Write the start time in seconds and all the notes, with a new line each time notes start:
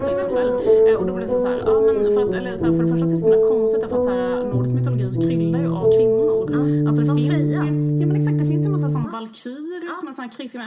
0.00 C#4
0.30 B3
0.65 A3
0.98 F#3
1.28 B3
1.64 A3
1.94 G#3
2.26 F#3
2.60 E3
3.21 A3
3.90 B3
4.52 B2
5.14 E3
5.80 A3
6.45 D3